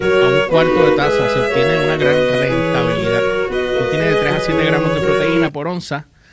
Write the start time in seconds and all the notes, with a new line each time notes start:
0.00 F#3 F#4 A#4 C#5
0.48 B3 D#4 F#4 B4
0.75 A#3
0.99 G#3 G#4 B4 E5
1.48 A#3 F#4 C#5
1.98 B3 B4 D#5
2.47 E3 G#4 C#5
2.96 F#3 F#4 A#4
3.48 B3 B4 D#5
3.75 A#3
3.99 G#3 G#4
4.28 F#3
4.48 E3 C#5
4.98 F#3 F#4 A#4
5.23 E4